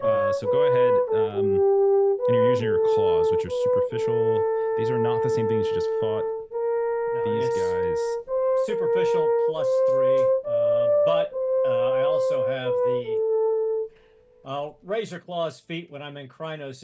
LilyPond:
\new Staff \with { instrumentName = "horn" } { \time 4/4 \tempo 4 = 138 cis''4 b'4. a'8 g'4~ | g'4 b'4 a'2 | b'4 a'2.~ | a'2. ais'4~ |
ais'2. c''4 | ais'2 c''2 | d''2 c''2~ | c''4 b'4 a'2 | }